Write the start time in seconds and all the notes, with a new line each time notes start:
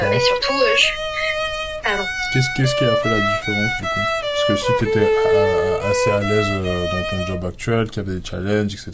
0.00 B4
0.41 C#5
0.80 D#5
1.83 F#5
2.63 D5
3.03 E5
3.41 F#5
3.83 E5
4.22 D5
4.62 B4
4.84 A4
5.80 B4
6.21 E5
6.64 D#5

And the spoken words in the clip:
différence? surtout, euh, je... Qu'est-ce qu'est-ce qui a fait la différence du coup? Parce que si tu étais assez à l'aise euh, dans ton job actuel, qu'il y avait des challenges, etc.